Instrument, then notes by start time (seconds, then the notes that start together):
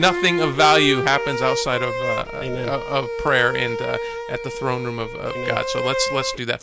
violin
0.00 F4
0.56 G4
1.10 A#4
1.68 C5
2.24 A#4
5.25 C5